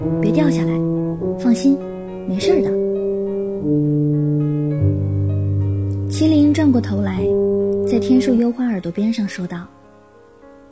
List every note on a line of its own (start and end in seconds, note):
0.00 1.18 E3
1.20 2.40 F#3
2.41 3.61 G3
3.61 4.79 D3
4.79 7.16 G2
7.16 8.36 G3